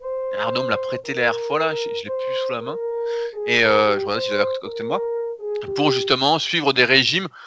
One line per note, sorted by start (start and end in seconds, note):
0.00 1.03 C5
1.04 2.05 A#4
2.05 2.57 C5
2.57 3.33 A#4
3.33 3.59 G#4
3.61 3.85 A#4
3.85 4.10 G4
4.11 4.62 C5
4.63 5.39 A#4
5.39 5.63 G#4
5.63 6.15 G4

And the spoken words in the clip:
Arnaud me l'a prêté la fois, là, je, l'ai plus sous la main. Et euh, je regarde si je l'avais à côté de moi. Pour justement suivre des régimes,